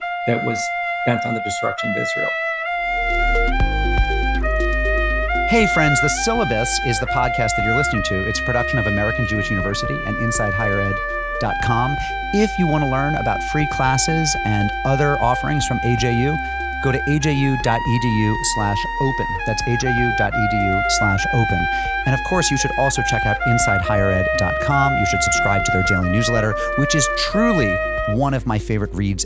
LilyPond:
\new Staff \with { instrumentName = "trumpet" } { \time 4/4 \tempo 4 = 68 f''2 e''4 f''4 | g''4 dis''4 f''4 g''4 | f''4 dis''2 d''4~ | d''4 g''2.~ |
g''2.~ g''8 gis''8 | ais''2 gis''8 g''8 f''4 | g''4 gis''4 g''8 f''8 dis''4 | f''4. dis''8 d''4 dis''4 | }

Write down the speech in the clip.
that was bent on the destruction of Israel. Hey, friends, The Syllabus is the podcast that you're listening to. It's a production of American Jewish University and If you want to learn about free classes and other offerings from AJU, go to aju.edu slash open. That's aju.edu slash open. And of course, you should also check out InsideHigherEd.com. You should subscribe to their daily newsletter, which is truly one of my favorite reads